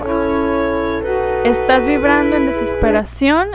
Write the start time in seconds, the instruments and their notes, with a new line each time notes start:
0.00 double bass C#4, saxophone E4, horn A4, clarinet C#5
1.02 double bass D#4, saxophone F#4, clarinet B4
2.00 saxophone E4, double bass E4
2.52 horn G#4
2.79 saxophone D4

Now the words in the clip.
bajo. Estás vibrando en desesperación